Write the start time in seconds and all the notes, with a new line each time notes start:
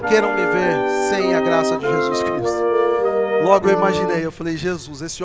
0.00 A#3 D4 A#4 F5
0.33 G#4
0.61 B3 G4 G5
1.19 C4 D#4 D#5
1.79 A3 C4 F4 F5
2.10 D#5
2.40 A#3 D5
2.69 A3
2.98 G3 A#4 D#5
3.61 F3 D4 A4 D5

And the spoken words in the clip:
queiram me ver sem a graça de Jesus Cristo. Logo eu imaginei, eu falei: Jesus, esse